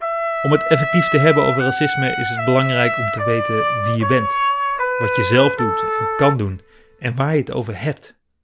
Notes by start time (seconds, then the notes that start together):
0.00 E5
1.59 F#5
2.38 E5
3.18 D5
4.00 C#5
4.79 B4
5.58 A4